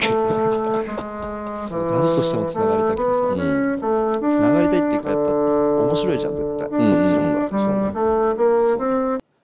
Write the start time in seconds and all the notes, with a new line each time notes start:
0.00 A3
0.86 G#3
1.69 E3
2.53 A3
2.95 B3
3.36 C#4
3.81 A3
4.19 D4
5.02 D3
6.69 D4
7.50 G3
7.93 A3
8.36 A#3
8.78 C4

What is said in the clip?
かそう何としてもつながりたくてさ、にうん。つながりたいっていうかやっぱ面白いじゃん絶対、うんうんうん。そっちの方が。そうね。そう。